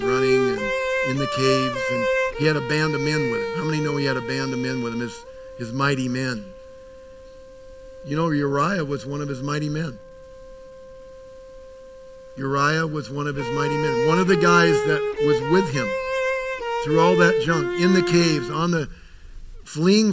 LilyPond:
\new Staff \with { instrumentName = "violin" } { \time 4/4 \tempo 4 = 103 g'4 c''4 d''4 c''4 | ais'1~ | ais'4 c''2.~ | c''1~ |
c''1~ | c''2. ais'4~ | ais'8 gis'4. a'8 ais'8 c''4~ | c''8 ais'8 a'4 f'2 | }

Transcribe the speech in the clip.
running and in the caves, and he had a band of men with him. How many know he had a band of men with him, his, his mighty men? You know, Uriah was one of his mighty men. Uriah was one of his mighty men. One of the guys that was with him through all that junk, in the caves, on the fleeing